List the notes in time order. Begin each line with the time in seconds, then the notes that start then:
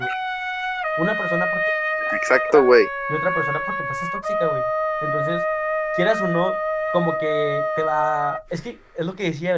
0.00 F#5
0.83 D#5
2.55 C#5
4.22 D#5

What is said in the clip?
güey. Una persona porque, Exacto, güey. y otra persona porque pues es tóxica, güey. Entonces, quieras o no, como que te va, es que es lo que decía,